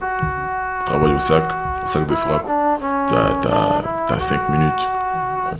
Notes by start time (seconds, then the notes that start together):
0.01 F#4
2.09 E4
2.46 D4
2.79 C#4
3.48 D4
3.82 E4
4.19 F#4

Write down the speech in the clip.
Mm au sac, au sac de frappe. Tu as, as, 5 minutes. Mhm.